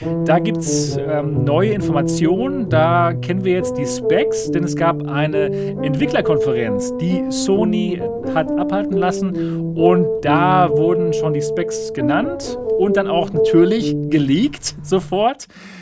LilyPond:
\new Staff \with { instrumentName = "tuba" } { \time 4/4 \tempo 4 = 135 e4. d8 cis4 b,4 | e4 fis4 b,2 | b4 a4 d2 | g4 c'8 b8 a4 b4 |
c'4 f4 ais8 c'8 d'4 | g4 e4 a4 d4 | a2. d'8 cis'8 | b8 a8 g4 a4 d4 | }